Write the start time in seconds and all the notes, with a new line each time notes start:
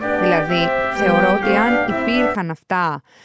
0.00 B3 D4 G4 D5
0.48 C4 E5
0.94 G3 B3 G5
1.41 A3 C4 F5
1.64 B3 D4
1.88 C4 E4 E5
2.12 B3 D4